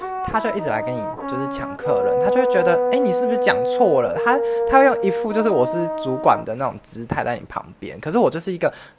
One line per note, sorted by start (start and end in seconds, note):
0.00 0.29 F#4
0.32 0.57 E4
0.57 1.16 D#4
1.20 1.79 C#4
1.79 4.11 B3
4.11 5.28 A#3
5.28 6.46 D#4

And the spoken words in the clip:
他就一直来跟你就是抢客人，他就会觉得，哎，你是不是讲错了？他他会用一副就是我是主管的那种姿态在你旁边，可是我就是一个，